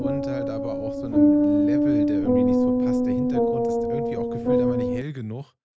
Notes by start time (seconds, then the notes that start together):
0.00 C#4
1.12 D4
2.25 B3
3.33 A#3
4.45 B3